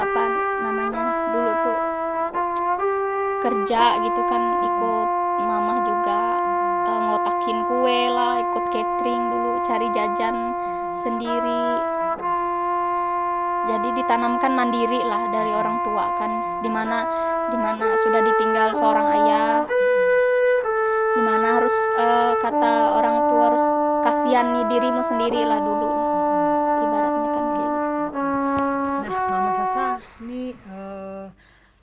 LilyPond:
\new Staff \with { instrumentName = "trombone" } { \time 4/4 \tempo 4 = 64 g'4 e'4. f'8 g'4 | f'1~ | f'1 | e'4 f'2.~ |
f'2 e'4 a'4 | d'4 b'4 a'2 | d'2 e'4 d'4~ | d'2 cis'4 fis'4 | }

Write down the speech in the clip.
apa namanya dulu tuh kerja gitu kan ikut mamah juga eh, ngotakin kue lah ikut catering dulu cari jajan sendiri jadi ditanamkan mandiri lah dari orang tua kan di mana di mana sudah ditinggal seorang ayah. Di mana harus eh, kata orang tua harus kasihani dirimu sendiri lah dulu lah. Ibaratnya kan kayak gitu. betul. Nah mama Sasa ini eh,